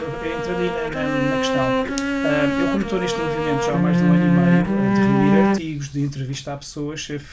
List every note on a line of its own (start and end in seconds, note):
0.00 0.92 A#3
0.93 1.85 C4
1.88 2.80 C#4
2.81 3.72 A#3
3.72 4.64 F3
4.65 5.57 G3